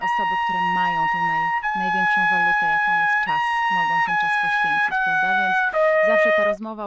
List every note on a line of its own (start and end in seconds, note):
0.00 1.62 A#5
1.62 3.26 G#5
3.26 4.07 A#5
4.07 4.89 G#5
4.90 5.72 F#5
5.73 6.55 D#5